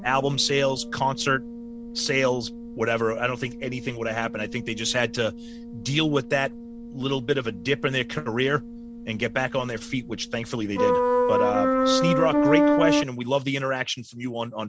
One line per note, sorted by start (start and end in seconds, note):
0.00 10.75 A#3
10.75 11.52 B3
11.52 12.29 C4
12.31 13.04 D4